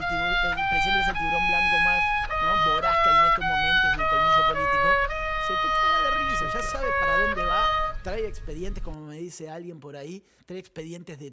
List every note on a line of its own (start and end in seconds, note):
0.00 0.56 F5
0.56 1.12 G5
1.14 2.27 G#5
2.29 2.81 D#5
2.81 3.38 E5
3.40 3.97 F#5
3.98 4.53 D#5
4.53 5.08 C#5
5.08 6.78 D#5
6.81 7.36 C#5
7.36 7.92 D#5